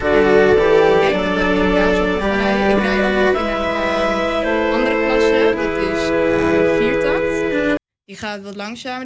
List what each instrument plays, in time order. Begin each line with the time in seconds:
0.00 bassoon D3, cello F#4, viola A4, clarinet D5
0.56 bassoon E3, cello G4
1.09 bassoon F#3, viola D4, cello A4
2.19 bassoon G3, cello G4, viola B4
2.79 cello F#4
3.33 bassoon G#3, cello E4, clarinet E5
4.43 bassoon A3, clarinet C5
4.99 viola A4
5.55 bassoon E3, viola G#4, clarinet B4
7.51 cello D4